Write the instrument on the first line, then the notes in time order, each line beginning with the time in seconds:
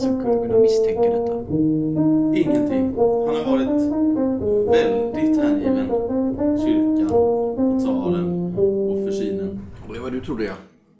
tuba
0.00 C4
0.24 A#3
0.49 A3
0.96 A#3
1.49 D#3
1.95 D#4
2.45 D4
2.69 C4
2.97 A#3
3.44 C4
3.66 D4
3.90 D#4
4.15 C4
4.40 G#3
4.66 A#3
5.13 D#4
5.36 D4
5.63 C4
5.89 A#3
6.08 C4
6.37 D4
6.58 D#4
7.10 A#3
7.57 C4
8.04 F3
8.56 G3